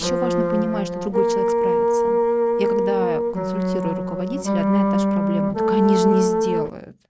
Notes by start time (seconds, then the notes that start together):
0.00 F3
1.12 A#3
3.33 F#3
4.43 G3
5.53 A3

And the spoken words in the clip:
еще важно понимать, что другой человек справится. Я когда консультирую руководителя, одна и та же проблема. Так они же не сделают.